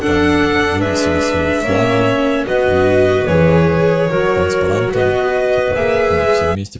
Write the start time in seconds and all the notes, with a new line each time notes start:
0.00 D4 A4 F#5
0.79 G#3 B4 E5
1.63 A#3 C#4 C#5
2.46 B3 F#4 B4 D#5
3.26 E3 G#4 C#5
4.09 F#3 F#4 A#4
4.93 B3 B4 D#5
5.75 A#3 G#4 E5
6.16 G#3